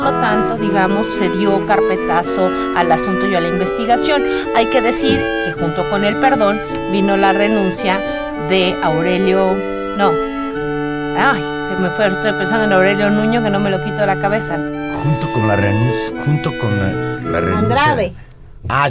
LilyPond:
<<
  \new Staff \with { instrumentName = "oboe" } { \time 4/4 \tempo 4 = 108 e'4 b'2 cis''8 d''8 | e''4 d''4. e''8 fis''8 g''8 | a''4 g''4 fis''4. g''8 | a''2 g''4 fis''4~ |
fis''4 e''2 fis''4~ | fis''1~ | fis''2~ fis''8 g''8 a''4~ | a''4 fis''2 e''4 | }
  \new Staff \with { instrumentName = "clarinet" } { \time 4/4 b4 e'2. | fis'2 b'4 a'8 ais'8 | a'4 cis''4 a'2~ | a'4 cis''4 d''4 a'4 |
b'2 a'2~ | a'1~ | a'1 | cis''4 b'4. a'8 gis'4 | }
  \new Staff \with { instrumentName = "viola" } { \time 4/4 gis8 fis8 gis8 a8 b8 gis8 a8 b8 | cis'4 b4 g'4 fis'4 | e'2 d'2 | e'2 d'2~ |
d'2 cis'4 d'4~ | d'1~ | d'2. e'4~ | e'2 dis'4 b4 | }
  \new Staff \with { instrumentName = "tuba" } { \time 4/4 e8 dis8 e8 fis8 gis8 e8 a4 | ais4 b4. cis'8 d'4 | cis'4 a4 d4 d'4 | cis'4 a4 b8 cis'8 d'8 cis'8 |
b8 a8 g4 a4 d4~ | d1~ | d2 d'4 cis'4 | b8 a8 b4 b,4 e4 | }
>>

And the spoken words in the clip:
lo tanto, digamos, se dio carpetazo al asunto y a la investigación. Hay que decir que junto con el perdón vino la renuncia de Aurelio, no, ay, se me fue, estoy pensando en Aurelio Nuño que no me lo quito de la cabeza. Junto con la renuncia, junto con la, la renuncia. Andrade. Ah,